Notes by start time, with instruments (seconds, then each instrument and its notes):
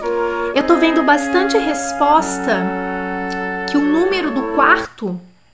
0.00 bassoon A#3, clarinet F4, oboe A#4, flute C#5
0.53 bassoon C4, clarinet D#4, oboe G#4, flute D#5
1.05 clarinet C#4, bassoon C#4, flute F5
1.62 bassoon C#3
2.16 bassoon F#3, oboe A4, flute F#5
3.79 clarinet F#4, flute C#5
4.09 bassoon G#3
4.32 bassoon A3, clarinet E4
4.60 oboe G4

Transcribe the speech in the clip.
eu tô vendo bastante resposta que o número do quarto